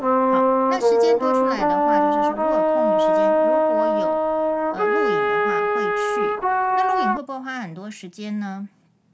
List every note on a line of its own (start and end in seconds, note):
0.00 0.79 C4
0.79 1.18 A#3
1.18 1.58 C4
1.59 2.36 D4
2.36 4.76 D#4
4.78 6.38 G#4
6.41 7.17 F#4